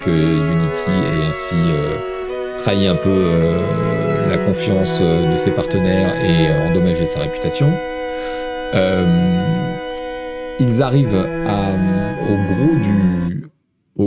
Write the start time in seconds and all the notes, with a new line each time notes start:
0.00 C#4 G#4 C#5 E5
0.56 B3
1.11 A#3 F#4
2.26 B3 B4 D#5
2.84 A3
3.39 G#3 G#4 E5
3.97 F#3
4.54 E3 F#4 F#5
5.07 D#3
5.67 E3 E4 G#5
6.77 B3 D#4 F#5
11.02 E3 E4 G#5
11.60 D#4
12.17 F3 C#4